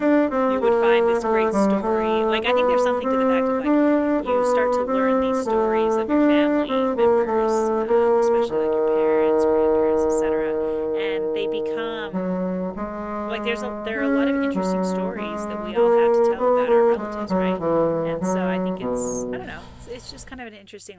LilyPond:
\new Staff \with { instrumentName = "bassoon" } { \time 4/4 \tempo 4 = 99 d'8 c'8 ais4 a8 g8 a4 | b4 c'4 d'4 b4 | c'4 a4 d'4 c'8 ais8 | a4 ais4 dis2~ |
dis1 | fis4 gis2 cis'4 | fis4 gis4 ais4 b8 ais8 | gis8 fis8 e4 fis4 b,4 | }